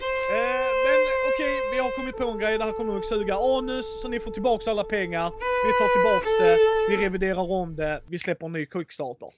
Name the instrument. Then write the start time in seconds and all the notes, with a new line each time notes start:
violin
0.00 C5
2.12 A4
5.40 B4
6.24 A4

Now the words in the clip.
Eh, men okej, vi har kommit på en grej. Det här kommer nog suga anus så ni får tillbaks alla pengar. Vi tar tillbaks det. Vi reviderar om det. Vi släpper en ny Kickstarter.